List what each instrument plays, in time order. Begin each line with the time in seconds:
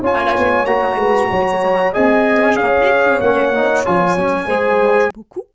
0.00 tuba C#4, trombone F4, horn C#5, trumpet G#5
0.37 tuba B3
0.65 tuba A#3, trombone F#4, trumpet A#5
0.95 tuba G#3, horn B4
1.30 tuba F#3, horn C#5
1.93 tuba C4, trombone G#4, horn D#5, trumpet G#5
2.55 tuba C#4, horn C#5, trumpet F5
3.20 tuba A#3, trombone C#4, trumpet F#5
3.54 trombone D#4
3.85 tuba F3, trombone F4, trumpet G#5
4.16 tuba F#3, trombone C#4
4.45 tuba G#3, trombone G#4, horn C5